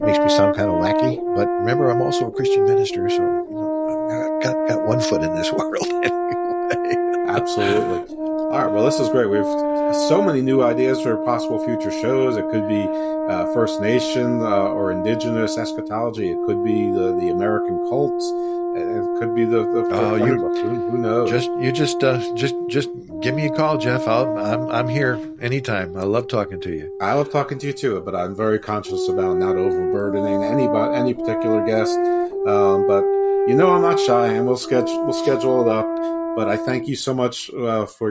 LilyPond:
\new Staff \with { instrumentName = "horn" } { \time 4/4 \tempo 4 = 52 d'8 dis'8 f'4 g'8 f'8 dis'4~ | dis'4 f'2 dis'4 | d'4 dis'2.~ | dis'2 f'2~ |
f'1 | dis'2 g'2~ | g'4 fis'4 d'4 e'8 f'8 | g'2 e'2 | }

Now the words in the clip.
makes me sound kind of wacky, but remember, I'm also a Christian minister, so you know, I got got one foot in this world anyway. Absolutely. All right. Well, this is great. We've so many new ideas for possible future shows. It could be uh, First Nation uh, or Indigenous eschatology. It could be the the American cults. It could be the, the oh, you, who, who, knows? Just you just uh, just just give me a call, Jeff. I'll, I'm I'm here anytime. I love talking to you. I love talking to you too, but I'm very conscious about not overburdening any any particular guest. Um, but you know, I'm not shy, and we'll schedule we'll schedule it up. But I thank you so much uh, for